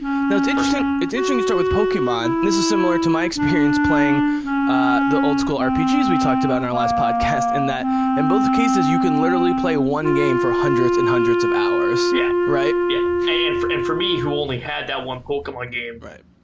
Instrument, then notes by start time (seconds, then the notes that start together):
clarinet
0.00 C#4
1.13 F#4
2.19 E4
3.35 D4
4.42 C#4
5.56 C4
6.70 A#3
7.78 C4
10.01 F4